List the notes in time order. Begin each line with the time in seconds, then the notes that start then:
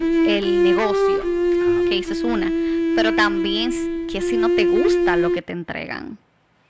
0.00 E4
0.43 F4
0.80 G4
1.22 F4
2.05 E4
4.18 F4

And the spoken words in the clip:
el negocio, Ajá. que eso es una, pero también que si no te gusta lo que te entregan,